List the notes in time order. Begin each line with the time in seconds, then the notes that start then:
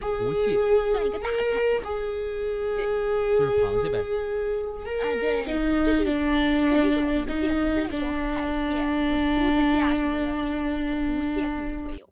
0.01 G#4
1.21 A#4
1.83 G#4
4.85 A#4
5.46 D#4
6.04 D4
7.28 D#4
7.90 D4